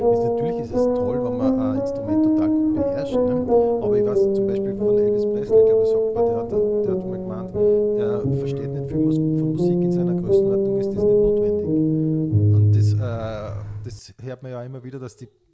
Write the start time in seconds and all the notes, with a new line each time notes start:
0.00 A#3
0.73 B3
1.40 C4
1.74 C#4
2.06 D#4
2.76 C#4
3.11 B3
3.48 A#3
3.82 G#3
4.12 G3
4.78 G#3
5.49 A3
6.15 A#3
6.51 G#3
6.85 F#3
7.54 G#3
8.23 C#3
8.90 D#3
9.57 F3
10.27 G3
10.96 G#3
11.63 D#3
12.31 G#2